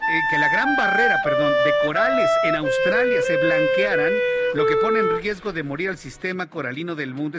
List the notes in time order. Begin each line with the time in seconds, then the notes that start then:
0.00 A5
0.63 G5
1.24 D5
1.93 E5
2.62 C5
2.93 B4
3.23 C5
3.90 B4
4.56 A4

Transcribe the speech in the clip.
eh, que la gran barrera, perdón, de corales en Australia se blanquearan, lo que pone en riesgo de morir al sistema coralino del mundo.